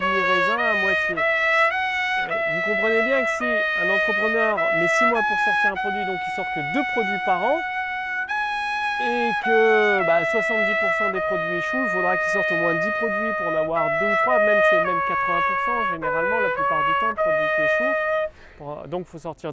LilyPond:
\new Staff \with { instrumentName = "trumpet" } { \time 4/4 \tempo 4 = 105 cis''4 dis''4 e''4 fis''4 | e''2 dis''2 | e''4 gis''4 fis''2~ | fis''2~ fis''8 gis''4.~ |
gis''8 fis''4 e''2 dis''8~ | dis''1 | e''4 dis''4 cis''2 | b'4 cis''4 dis''2 | }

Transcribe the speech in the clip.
mi-raisin, à moitié. vous comprenez bien que si un entrepreneur met 6 mois pour sortir un produit, donc il sort que 2 produits par an, et que 70% bah, des produits échouent, il faudra qu'ils sortent au moins 10 produits pour en avoir 2 ou 3, même c'est même 80% généralement la plupart du temps de produits qui échouent. donc il faut sortir